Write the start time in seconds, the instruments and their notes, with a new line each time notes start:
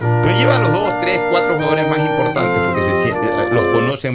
0.00 tuba A#2, trombone D4, horn F4, trumpet A#4
0.79 tuba A#3, horn A#4, trumpet F5
1.58 tuba D#3, trombone D#4, trumpet G5
1.96 trombone D4
2.34 tuba F3, trombone C4, horn A4, trumpet F5
2.72 horn G4, trumpet D#5
3.09 tuba A#3, trombone D4, horn F4, trumpet D5
3.54 tuba G#3, trombone C4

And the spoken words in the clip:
Pero lleva a los dos, tres, cuatro jugadores más importantes porque se, eh, los conocen